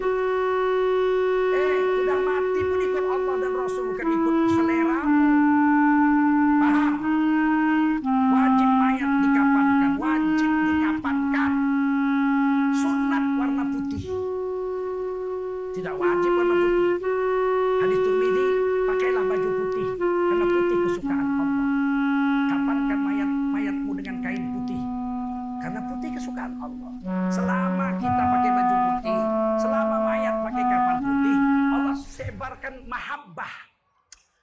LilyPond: \new Staff \with { instrumentName = "clarinet" } { \time 4/4 \tempo 4 = 60 fis'1 | e'4 d'2 dis'4 | c'4 cis'4 dis'4 cis'4~ | cis'2 fis'2 |
f'4 fis'2. | f'4 cis'2. | b2. fis4 | b4 a4. b8 cis'4 | }